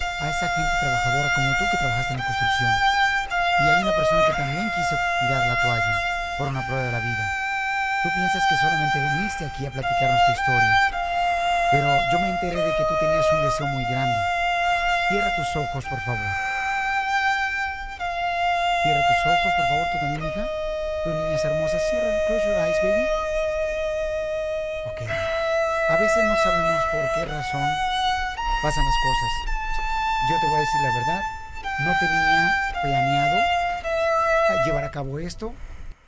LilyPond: \new Staff \with { instrumentName = "violin" } { \time 4/4 \tempo 4 = 55 f''2 g''4 f''8 dis''8 | f''2 g''2~ | g''4 f''8 g''8 f''4. dis''8~ | dis''8 f''2 g''4.~ |
g''8 f''2 dis''4.~ | dis''2. e''4~ | e''4 fis''4 ais''4 a''4~ | a''4 g''4 f''4 e''4 | }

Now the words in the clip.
a esa gente trabajadora como tú que trabajaste en la construcción. Y hay una persona que también quiso tirar la toalla por una prueba de la vida. Tú piensas que solamente viniste aquí a platicarnos tu historia, pero yo me enteré de que tú tenías un deseo muy grande. Cierra tus ojos, por favor. Cierra tus ojos, por favor, tú también, mija. Tus niñas hermosas, cierra. Close your eyes, baby. Ok. A veces no sabemos por qué razón pasan las cosas. Yo te voy a decir la verdad. No tenía planeado a llevar a cabo esto.